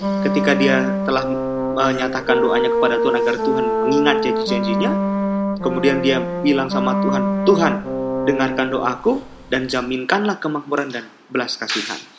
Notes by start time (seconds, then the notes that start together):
0.00 G3
1.11 C3
2.26 A#3
3.36 A3
4.45 G3
5.59 F3
6.69 G3
7.82 C3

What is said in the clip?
Ketika dia telah menyatakan doanya kepada Tuhan agar Tuhan mengingat janji-janjinya, kemudian dia bilang sama Tuhan, Tuhan dengarkan doaku dan jaminkanlah kemakmuran dan belas kasihan.